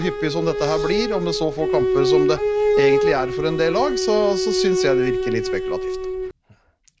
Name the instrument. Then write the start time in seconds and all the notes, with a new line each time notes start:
viola
0.00 G#4
1.59 F#4
2.36 G#4
3.14 F#4